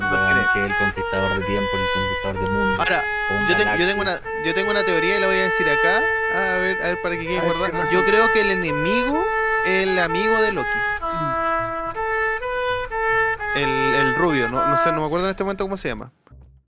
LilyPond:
\new Staff \with { instrumentName = "oboe" } { \time 4/4 \tempo 4 = 128 fis'4. gis'8 ais'4 b'4~ | b'4 ais'4 gis'2~ | gis'4 a'2.~ | a'2.~ a'8 b'8~ |
b'8 a'2 b'4 a'8~ | a'4 gis'8 a'4 gis'4 e'8~ | e'4. a'4 b'4 a'8~ | a'8 gis'8 a'4. gis'8 e'4 | }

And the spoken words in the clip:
no weón, que es el conquistador de tiempo, el conquistador del mundo. Ahora, yo tengo, yo, tengo Galactus. una, yo tengo una teoría y la voy a decir acá. A ver, a ver para que quede guardada. Yo creo que el enemigo es el amigo de Loki. El, el rubio, no, no sé, no me acuerdo en este momento cómo se llama.